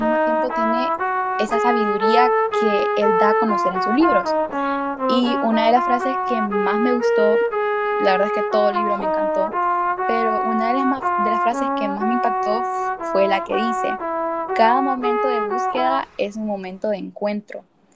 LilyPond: \new Staff \with { instrumentName = "trombone" } { \time 4/4 \tempo 4 = 120 dis'4 e'4 fis'4 gis'4 | a'4 gis'4 a'4 f'8 fis'8 | f'8 dis'8 cis'4 c'8 cis'8 dis'8 f'8 | fis'4 gis'4 ais'4 gis'4~ |
gis'4 fis'8 f'8 dis'4 f'4 | fis'2 f'4 cis'4 | fis'2 e'4 fis'4 | e'4 fis'4 gis'4 fis'8 e'8 | }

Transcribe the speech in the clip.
mismo tiempo tiene esa sabiduría que él da a conocer en sus libros. Y una de las frases que más me gustó, la verdad es que todo el libro me encantó, pero una de las, de las frases que más me impactó fue la que dice, cada momento de búsqueda es un momento de encuentro.